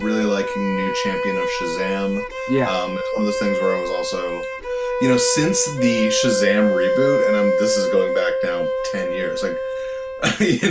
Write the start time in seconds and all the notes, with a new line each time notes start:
0.00 B4
2.30 C5
4.63 B4
5.76 C5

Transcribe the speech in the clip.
really liking the New Champion of Shazam. Yeah. Um, it's one of those things where I was also, you know, since the Shazam reboot, and I'm this is going back now ten years, like, you